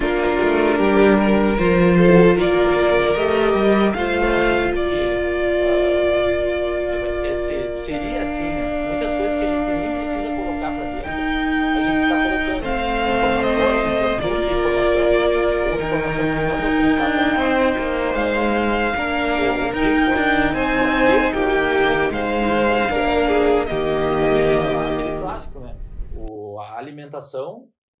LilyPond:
<<
  \new Staff \with { instrumentName = "violin" } { \time 4/4 \tempo 4 = 76 ais'2 c''4 d''4 | dis''4 f''4 d''2~ | d''2 f''2~ | f''2 g''2 |
f''4 dis''4 d''2 | g''2. f''4~ | f''4 g''4 gis''4 g''4 | f''2 dis''2 | }
  \new Staff \with { instrumentName = "violin" } { \time 4/4 f'4 g'8 ais'4 a'8 ais'4~ | ais'4 c''4 ais'2~ | ais'1~ | ais'1 |
c''2 ais'2~ | ais'2 c''2 | ais'2 c''4 g'4 | c''4 ais'8 gis'8 g'2 | }
  \new Staff \with { instrumentName = "viola" } { \time 4/4 d'2 f'2 | g'4 f'2.~ | f'2 d'2~ | d'2 dis'2 |
c'2 f'2 | dis'1 | d'4 dis'2.~ | dis'4 d'4 ais2 | }
  \new Staff \with { instrumentName = "cello" } { \time 4/4 ais8 a8 g4 f4 ais4 | a8 g8 a4 ais2~ | ais1~ | ais2 dis'2 |
a2 ais2 | dis4 dis'8 d'8 c'8 ais8 gis4 | ais4 dis'8 d'8 c'4 ais4 | gis4 ais4 dis2 | }
>>